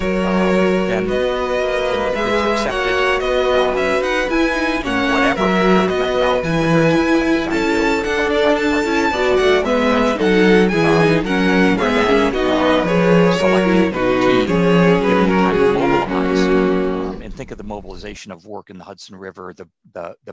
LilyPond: <<
  \new Staff \with { instrumentName = "violin" } { \time 4/4 \tempo 4 = 112 cis''2 dis''2 | e''4 fis''4 dis''4 e''8 fis''8 | gis''4 fis''4 e''4 dis''4 | gis''2 a''4 fis''8 d''8 |
a''4. fis''8 e''4 fis''4 | gis''4 fis''4 e''4 dis''4 | cis''2 b'4 cis''4 | b'8 ais'8 gis'8 ais'8 fis'2 | }
  \new Staff \with { instrumentName = "violin" } { \time 4/4 ais'2 b'2~ | b'4 cis''4 b'2~ | b'4 cis''4 ais'4 b'4~ | b'2 a'2~ |
a'4 d''4 b'4 a'4 | gis'4 ais'4 gis'4 fis'8 b'8~ | b'4 ais'4 fis'4 gis'4~ | gis'8 fis'4 f'8 cis'2 | }
  \new Staff \with { instrumentName = "viola" } { \time 4/4 fis'1 | gis'4 fis'2. | e'8 dis'8 cis'4 fis'2 | e'2. d'4~ |
d'8 e'8 fis'4 b4 dis'4 | e'8 dis'8 cis'4 b8 cis'8 dis'4 | gis'4 fis'8 e'8 dis'4 cis'4~ | cis'2 ais2 | }
  \new Staff \with { instrumentName = "cello" } { \time 4/4 fis2 b4 ais4 | gis4 ais4 b4 cis'8 dis'8 | e'4 ais4 fis4 b4 | e4 e'4 cis'4 d'4~ |
d'8 cis'8 b8 a8 gis4 fis4 | e4 fis4 gis8 ais8 b4 | f4 fis4 b,4 f4 | fis4 cis4 fis2 | }
>>